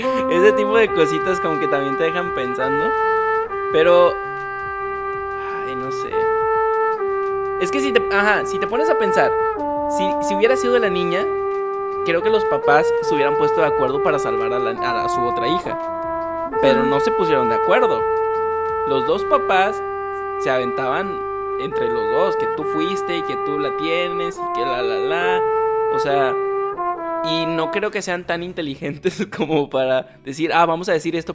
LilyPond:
\new Staff \with { instrumentName = "trombone" } { \time 4/4 \tempo 4 = 69 c'4 g'2 a'4 | g'2. a'4 | g'2 a'4 d'4 | g'2 a'8 ais'8 a'4 |
g'4 f'4 e'4 a'4~ | a'2 g'2~ | g'4 a'4 g'2 | f'8 g'8 a'4 g'8. f'16 e'4 | }